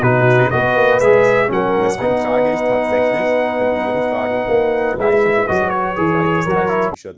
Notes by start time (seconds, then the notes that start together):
0.00 B2 D#4 F#4 B4
0.50 B3 F#4 B4 D#5
0.75 A#3
1.00 G#3 G#4 E5
1.47 F#3 C#4 A#4 F#5
1.98 B3 D#4 B4
4.48 A#3
4.98 G#3 E4 E5
5.47 F#3 F#4 D#5
5.69 C#5
5.96 E3 G#4
6.43 F#3 F#4 A#4
6.68 E4